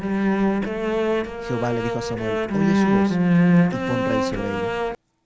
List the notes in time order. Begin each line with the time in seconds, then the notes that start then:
0.00 G3
0.65 A3
1.25 A#3
2.18 A3
2.49 G3
3.10 F3
3.71 C4
4.34 A#3